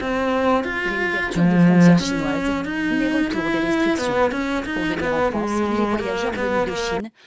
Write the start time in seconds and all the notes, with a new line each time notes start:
0.00 C4
0.64 F4
1.35 F3
1.99 C#4
2.65 D#4
3.33 E4
3.98 B3
4.31 C#4
4.65 D#4
5.00 B3
5.32 G#3
5.99 A#3
6.36 B3
6.68 A#3